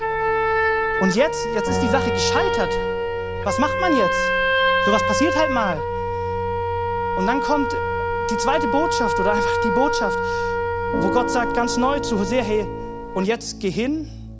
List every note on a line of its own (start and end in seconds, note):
0.00 1.15 A4
1.16 3.46 A#4
3.46 5.75 C5
5.75 13.25 A#4